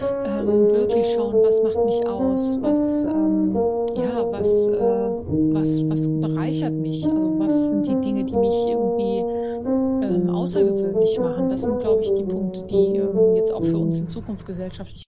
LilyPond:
\new Staff \with { instrumentName = "tuba" } { \time 4/4 \tempo 4 = 137 cis'4 gis4 ais4 a4 | ais4 c'4 d'4 dis'4 | ais4 b8 ais8 gis4 ais4 | dis1 |
dis'4 d'4 c'4 ais4~ | ais2 c'4 f4 | g4 a8 b8 c'8 b8 a8 g8 | fis4 g4 a4 e4 | }